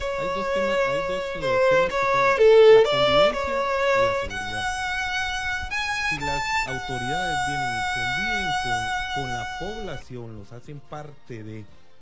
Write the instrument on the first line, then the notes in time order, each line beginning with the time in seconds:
violin
0.00 C#5
1.41 C5
1.90 C#5
2.38 A4
2.84 D5
3.32 C#5
4.30 F#5
5.70 G#5
6.20 A5
6.67 F#5